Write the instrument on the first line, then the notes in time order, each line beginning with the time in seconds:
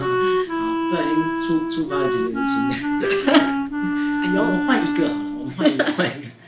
clarinet
0.00 F#4
0.46 E4
1.86 F#4
2.30 C#4
2.79 D4
3.01 G4
3.22 C#4
3.68 D4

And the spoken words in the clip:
好，不小心触触发了姐姐的情感。我们，换一个好了，我们换一个，换一个。